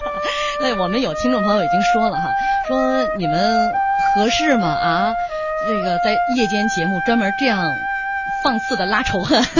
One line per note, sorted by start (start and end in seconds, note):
0.00 1.03 D5
1.09 1.57 D#5
1.57 2.10 F5
2.12 2.64 G5
2.64 3.17 D#5
3.21 3.72 F5
3.72 4.25 G5
4.26 5.29 F5
5.29 5.82 D#5
5.82 6.35 F5
6.36 9.28 G5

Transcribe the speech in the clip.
那我们有听众朋友已经说了哈，说你们合适吗？啊，这个在夜间节目专门这样放肆的拉仇恨，